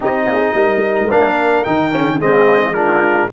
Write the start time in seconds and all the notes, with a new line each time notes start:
0.00 C4 D#4 G4 D#5
0.31 G#4
0.53 G3 A#4
1.10 A#3 D4 F5
1.64 D#3 D#4 G5
1.92 C#4
2.18 G#3 C4 G#4 D#5
2.73 D4 F4 A#4